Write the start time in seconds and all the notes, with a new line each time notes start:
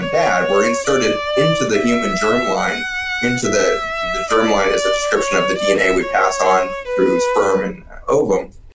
0.00 C#5
0.84 D5
1.73 E5
2.56 F#5
3.43 E5
4.28 D5
5.15 C#5
5.55 D5
5.77 E5
6.01 C#5
6.85 B4